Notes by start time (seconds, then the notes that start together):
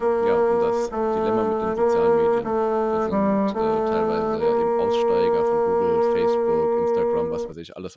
0.00 A#3
0.91 A3
1.76 A#3
2.43 A3
3.10 G3
3.53 A3
4.39 A#3